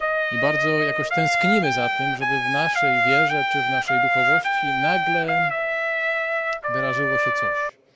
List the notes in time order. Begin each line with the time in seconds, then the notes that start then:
0.00 D#5
1.10 F5
1.63 G5
2.20 G#5
2.75 F5
3.29 G5
3.87 F5
4.44 G5
5.27 F5
5.50 E5
6.63 D5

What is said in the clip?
I bardzo jakoś tęsknimy za tym, żeby w naszej wierze czy w naszej duchowości nagle wyrażyło się coś.